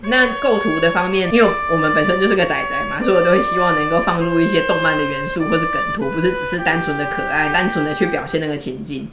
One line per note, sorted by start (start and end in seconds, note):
0.02 1.22 C#5
1.23 2.39 D5
2.39 2.99 C#5
3.00 4.19 D5
4.19 5.39 C5
5.39 5.99 D5
6.00 6.57 B4
6.57 8.37 G4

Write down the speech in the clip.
那构图的方面，因为我们本身就是个仔仔嘛，所以我都会希望能够放入一些动漫的元素或是梗图，不是只是单纯的可爱，单纯的去表现那个情境。